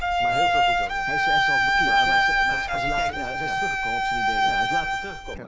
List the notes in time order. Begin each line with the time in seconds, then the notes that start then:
0.00 F5
0.89 G5
2.67 F5
3.11 G5